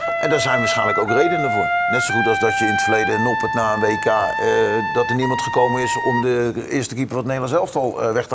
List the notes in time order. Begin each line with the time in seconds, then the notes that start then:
0.00 E5
1.07 F5
2.08 G5
3.10 A5
5.20 A#5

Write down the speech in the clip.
En daar zijn waarschijnlijk ook redenen voor. Net zo goed als dat je in het verleden Noppert na een WK... dat er niemand gekomen is om de eerste keeper van het Nederlands elftal weg te